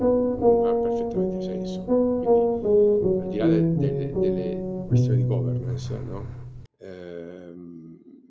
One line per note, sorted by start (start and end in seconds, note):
0.00 0.38 B3
0.41 1.14 A#3
1.14 1.87 F#3
1.87 2.25 B3
2.25 2.62 A#3
2.63 3.00 G#3
3.02 3.40 F#3
3.40 3.76 E3
3.76 4.13 C#3
4.14 4.89 F#3
4.91 5.66 B2